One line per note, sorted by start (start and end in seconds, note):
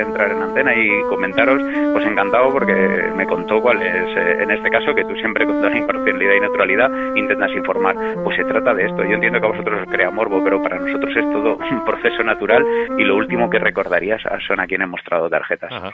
0.00 0.85 A3
0.87 1.29 B3
1.29 1.71 C#4
1.72 2.13 D4
2.13 2.55 B3
2.57 2.98 G3
2.98 5.34 A3
5.36 5.89 D4
5.89 6.20 C4
6.20 6.63 B3
6.66 7.73 C4
7.73 7.93 A#3
7.93 8.14 A3
8.14 8.35 F3
8.37 8.78 C4
8.78 9.85 F3
9.85 10.28 F4
10.28 10.70 D4
10.73 11.14 C#4
11.14 11.57 D4
11.58 11.99 E4
11.99 12.42 F4
12.47 12.86 A#3
12.86 13.27 C4
13.27 13.70 F3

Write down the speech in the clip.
entrar en antena y comentaros, pues encantado porque me contó cuál es, eh, en este caso, que tú siempre con la imparcialidad y neutralidad intentas informar. Pues se trata de esto. Yo entiendo que a vosotros crea morbo, pero para nosotros es todo un proceso natural y lo último que recordarías son a quien he mostrado tarjetas.